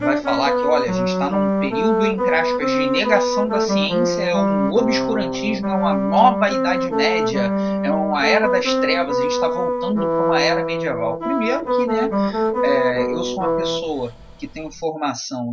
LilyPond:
\new Staff \with { instrumentName = "bassoon" } { \time 4/4 \tempo 4 = 139 d'8 cis'8 b4 fis4 g4 | a4 b4 c'4 b4 | a8 g8 f4 g4 c4~ | c4 g2 c'4 |
a4 g2 a8 b8 | c'4 b2 e4~ | e2 e'4 b8 a8 | g8 a8 b4 b,4 e4 | }